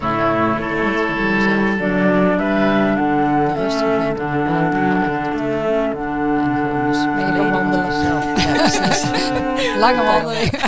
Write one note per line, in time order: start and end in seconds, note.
0.00 0.56 A2
0.00 0.60 A3
0.00 0.60 E4
0.00 1.75 C#5
0.56 1.16 A3
0.56 1.79 E4
0.56 2.38 A4
1.19 1.78 G3
1.78 2.37 F#3
1.78 3.54 D4
1.78 2.38 D5
2.37 2.97 G3
2.37 2.96 B4
2.37 2.96 E5
2.96 3.56 D3
2.96 9.64 A4
2.96 3.54 F#5
3.54 4.15 A3
3.54 4.13 C#4
3.54 4.14 E5
4.15 4.45 D3
4.15 5.64 D4
4.15 5.35 F#5
4.47 4.72 E3
4.72 5.02 F#3
5.07 5.32 D3
5.32 5.91 A3
5.32 5.93 E5
5.66 5.95 C#4
5.92 8.44 D3
5.92 10.23 D4
5.92 9.64 F#5
8.47 9.04 D4
9.04 9.64 C4
9.64 10.23 B3
9.64 10.23 B4
9.64 10.23 G#5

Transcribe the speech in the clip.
een jaar geleden. Mm. Toen heb ik Mhm. mezelf eh, eh, de rust gegund om een maand naar Malaga toe te gaan. En gewoon eens gaan volledig op wandelen? mezelf- Ja, precies. Lange Ik dacht wandeling.